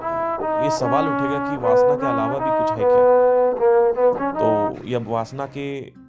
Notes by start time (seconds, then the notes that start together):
0.00 E4
0.41 D#4
0.81 C#4
1.60 B3
1.97 C#4
2.38 D#4
2.77 B3
3.57 A#3
3.94 B3
4.18 C#4
4.33 D#4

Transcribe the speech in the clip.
ये सवाल उठेगा कि वासना के अलावा भी कुछ है क्या? तो या वासना के